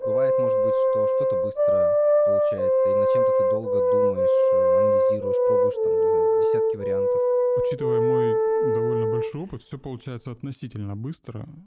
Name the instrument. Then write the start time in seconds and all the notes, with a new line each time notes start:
horn
0.00 C5
1.55 D5
2.57 C5
3.63 B4
4.15 C5
5.21 B4
5.73 A4
6.79 B4
7.79 A4